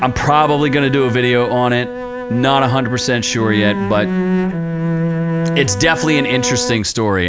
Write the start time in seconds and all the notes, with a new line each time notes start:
0.00 B3
3.37 G3
3.94 F#3
4.51 E3
5.64 B3